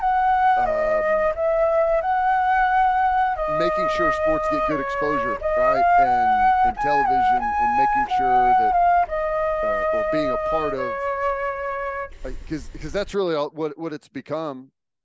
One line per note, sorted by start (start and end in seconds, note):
0.00 0.65 F#5
0.65 1.32 D#5
1.35 2.01 E5
2.01 3.36 F#5
3.36 4.70 D#5
4.70 5.37 C#5
5.41 5.74 D#5
5.74 6.04 F5
6.04 6.71 F#5
6.76 7.05 G#5
7.05 7.39 F#5
7.39 8.07 G#5
8.08 8.72 F#5
8.72 9.06 F5
9.08 10.76 D#5
10.76 12.10 C#5